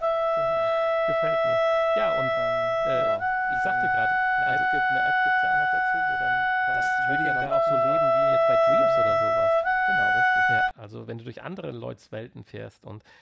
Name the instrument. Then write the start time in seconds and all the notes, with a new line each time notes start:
clarinet
0.00 E5
3.18 F#5
7.49 E5
9.63 F#5